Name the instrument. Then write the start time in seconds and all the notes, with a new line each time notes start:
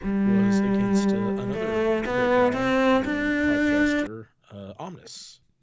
cello
0.03 G3
1.53 A3
2.05 B3
2.52 C4
3.05 D4